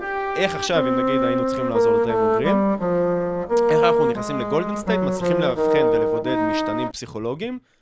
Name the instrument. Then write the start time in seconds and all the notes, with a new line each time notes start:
bassoon
0.00 G4
0.73 C4
1.72 A#3
2.07 A3
2.43 G3
2.79 F3
3.48 A#3
4.13 G#3
4.86 F#3
5.19 F3
5.54 D#3
6.23 D#4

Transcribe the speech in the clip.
איך עכשיו, אם נגיד היינו צריכים לעזור לדריימונד גרין, איך אנחנו נכנסים לגולדן סטייט, מצליחים לאבחן ולבודד משתנים פסיכולוגיים,